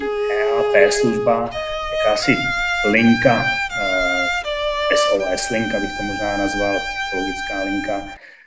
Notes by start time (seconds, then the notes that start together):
0.00 G#4
1.51 D#5
2.21 F5
2.96 G5
3.69 F5
4.44 D5
5.19 G5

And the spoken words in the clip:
EAP služba, jakási linka SOS linka, bych to možná nazval, psychologická linka,